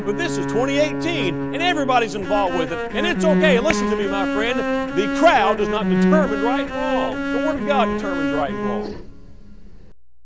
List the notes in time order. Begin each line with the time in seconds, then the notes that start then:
0.00 C#3
2.24 C#4
2.47 C4
2.68 A#3
2.91 G#3
3.14 F#3
3.58 G#3
4.03 C#4
4.46 C4
4.89 C#4
5.36 A3
5.59 G#3
5.80 F#3
6.23 C#4
6.68 C4
7.12 C#4
7.58 G#3
8.01 C#4
8.47 G#3